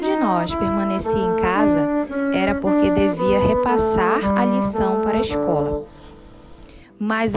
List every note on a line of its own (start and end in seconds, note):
0.00 0.48 D#4
0.48 1.01 E4
1.03 1.54 A3
1.54 2.07 D4
2.09 2.62 C#4
2.64 3.16 D4
3.16 3.67 B3
3.67 4.20 A3
4.20 4.72 G3
4.72 5.25 A3
5.28 5.81 D3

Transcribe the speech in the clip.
de nós permanecia em casa, era porque devia repassar a lição para a escola. Mas